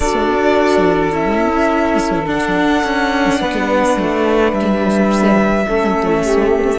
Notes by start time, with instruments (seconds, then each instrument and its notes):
0.00 cello D4, viola F#4, saxophone A4, violin D5
1.12 cello C#4, viola E4, violin E5
2.26 cello D4, viola D4, violin F#5
2.83 cello C#4
3.40 cello B3, saxophone B4
3.98 cello A3
4.52 cello G3, violin E5
5.65 cello A3, viola C#4, saxophone A4
6.22 saxophone G4